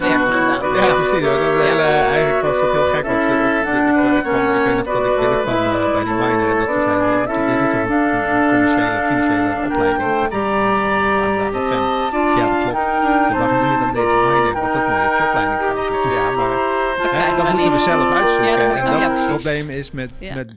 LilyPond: <<
  \new Staff \with { instrumentName = "flute" } { \time 4/4 \tempo 4 = 99 b'8 cis''8 d''4 e''4 fis''8 e''8 | d''4 e''4 fis''2 | d''4 e''8 d''8 cis''4 d''4 | e''4 f''2. |
g''4 ais''2 a''4~ | a''4 g''4 a''4 ais''4 | g''2 ais''2 | a''2 g''2 | }
  \new Staff \with { instrumentName = "oboe" } { \time 4/4 fis'4 b'4 cis''2 | b'4 a'4. b'8 cis''4 | b'2 a'4. gis'8 | a'1 |
ais'8 c''8 d''2 dis''4 | d''8 f''8 ais'4 c''4 d''4 | ais'2 dis''16 cis''8. c''4~ | c''4 d''2 c''8 ais'8 | }
  \new Staff \with { instrumentName = "clarinet" } { \time 4/4 d'8 e'8 fis'4 g'4 fis'4~ | fis'4 e'4 d'4 cis'4 | fis'4 e'2 d'4 | e'4 d'2.~ |
d'4 g'2. | f'4 dis'2 f'4 | dis'4.~ dis'16 g'2~ g'16 | f'2. e'4 | }
  \new Staff \with { instrumentName = "bassoon" } { \time 4/4 b,4 b4 ais2 | b4 cis'4 d'4 ais4 | b8 a8 gis4 a4 b4 | cis'4 d'2. |
ais8 a8 g2 c'4 | d'4 dis'8 d'8 c'4 ais4 | dis'2. e'4 | f'8 e'8 d'8 c'8 ais4 c'4 | }
>>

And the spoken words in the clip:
werkte gedaan. Ja, precies. hoor. Dat is Ja. hele, eigenlijk was dat heel gek. Want ze, want de- ik, ik, kwam, ik weet nog dat ik binnenkwam bij die minor en dat ze zeiden: van, ja, maar jij doet toch een, een, een commerciële, financiële opleiding of een, aan, de, aan de FEM? Ik zei: Ja, dat klopt. Ze zei: Waarom doe je dan deze minor? Want dat moet je op je opleiding krijgen. Ik zei: Ja, maar Dat, hè, moeten we zelf uitzoeken. Ja, en oh, dat ja, precies. Probleem is met, Ja. met